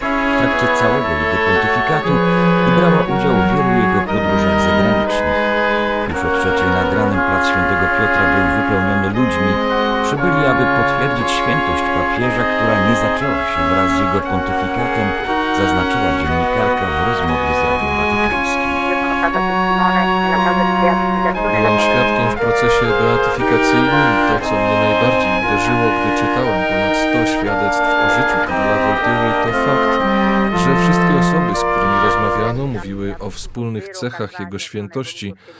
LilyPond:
<<
  \new Staff \with { instrumentName = "oboe" } { \time 4/4 \tempo 4 = 59 cis''1 | dis''4 b'4 ais'4 gis'4~ | gis'4 dis''4 cis''2 | dis''4 e''4 fis''2~ |
fis''4 gis''2 ais''4~ | ais''4 gis''4 f''4 g''4 | gis''2 g''4 f''4 | dis''2. d''4 | }
  \new Staff \with { instrumentName = "oboe" } { \time 4/4 gis'4 a'4 b'4 ais'8 gis'8 | ais'4 gis'4 fis'4 f'4~ | f'4 gis'8 fis'8 f'4 gis'4~ | gis'2 fis'8 gis'8 ais'4 |
dis''2 cis''2~ | cis''4 c''4 d''8 c''8 ais'4 | c''4 ais'2~ ais'8 gis'8 | g'4 f'8 g'8 a'4 ais'4 | }
  \new Staff \with { instrumentName = "trombone" } { \time 4/4 e'4. fis'8 gis'4 fis'4 | dis'2 cis'2~ | cis'4 c'4 cis'4 f'4 | dis'4 cis'2 fis'4~ |
fis'2 f'4 fis'4 | f'4 dis'4 ais'8 gis'8 g'8 f'8 | dis'4 f'4 dis'4 d'4 | dis'8 d'8 c'4 f'2 | }
  \new Staff \with { instrumentName = "cello" } { \time 4/4 cis'8 b8 a4 f4 fis4 | g4 gis4 ais8 b8 cis'4~ | cis'4 gis4 cis4 cis'4 | c'4 cis'4 ais4 dis'8 cis'8 |
b8 ais8 b8 gis8 cis'4 fis4~ | fis4 gis4 ais4 dis'8 d'8 | c'4 d'4 dis'4 ais4 | c'8 ais8 a8 g8 f4 ais4 | }
>>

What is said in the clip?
w trakcie całego jego pontyfikatu i brała udział w wielu jego podróżach zagranicznych. Już o trzeciej nad ranem plac Świętego Piotra był wypełniony ludźmi. Przybyli, aby potwierdzić świętość papieża, która nie zaczęła się wraz z jego pontyfikatem, zaznaczyła dziennikarka w rozmowie z Radiem Watykańskim. Byłam świadkiem w procesie beatyfikacyjnym i to, co mnie najbardziej uderzyło, gdy czytałam ponad 100 świadectw o życiu Karola Wojtyły, to fakt, że wszystkie osoby, z którymi rozmawiano, mówiły o wspólnych cechach jego świętości,